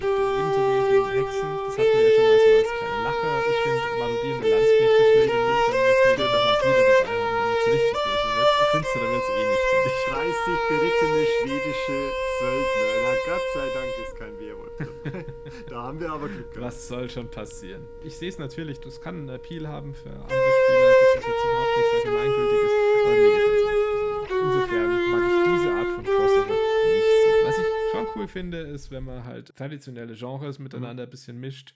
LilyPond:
\new Staff \with { instrumentName = "violin" } { \time 4/4 \tempo 4 = 68 g'2 a'4 ais'4~ | ais'4 a'4 ais'8 c''8 d''8 c''8 | ais'4 d''4 c''4. ais'8~ | ais'4 c''2. |
ais'1~ | ais'2. c''4 | ais'4 gis'2~ gis'8 fis'8 | f'4. g'8 a'2 | }